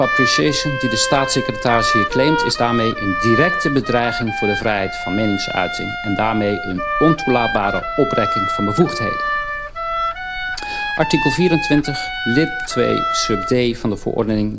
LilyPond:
\new Staff \with { instrumentName = "oboe" } { \time 4/4 \tempo 4 = 142 d''4 c''2. | d''4 ais'4 dis''4 d''4~ | d''4 dis''8 f''8 g''4 f''4~ | f''1 |
d''4 g''4 f''8 e''4.~ | e''4 d''2 e''4 | fis''4 gis''4 a''4 gis''4 | fis''2 e''2 | }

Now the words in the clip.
appreciation die de staatssecretaris hier claimt, is daarmee een directe bedreiging voor de vrijheid van meningsuiting en daarmee een ontoelaatbare oprekking van bevoegdheden. Artikel 24, lid 2, sub D van de verordening